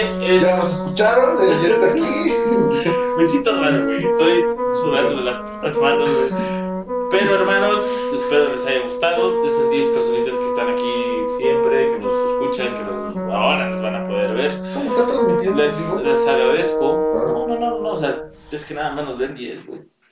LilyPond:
\new Staff \with { instrumentName = "bassoon" } { \time 4/4 \tempo 4 = 105 fis2 b4 ais8 gis8 | ais4 b4 cis'4 ais4 | b4 gis4 ais4 fis4 | b1 |
ais2 b2 | ais4 b4 gis4 fis4~ | fis2 b8 ais8 gis4 | ais4 dis2. | }